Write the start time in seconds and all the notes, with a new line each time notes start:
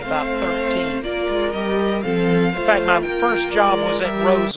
0.00 A3 C4 C5 F5
1.02 A#3 F4 A#4 D5
1.28 G#3
1.51 G3 G4 D#5
2.01 F3 C4 A4 F5
2.51 A3 F4 C5
3.02 A#3 A#4 G5
3.50 G#3 D5
4.02 G3 G4 E5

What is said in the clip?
about 13. In fact, my first job was at Rose